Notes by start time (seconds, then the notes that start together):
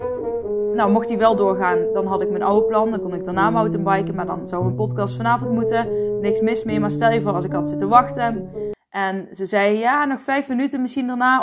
0.00 B3
0.22 A#3
0.43 G#3
0.83 A#3
1.29 B3
1.67 A3
2.08 G#3
2.53 A3
2.91 F#3
3.33 E3
4.17 F#3
4.60 B2
5.41 B3
5.59 A3
5.84 G#3
6.23 A3
6.68 D3
7.48 D4
7.91 C#4
8.33 F#3
8.53 G#3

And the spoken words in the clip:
nou, mocht die wel doorgaan, dan had ik mijn oude plan. Dan kon ik daarna mountainbiken, maar dan zou een podcast vanavond moeten. Niks mis mee, maar stel je voor als ik had zitten wachten en ze zei, ja, nog vijf minuten misschien daarna.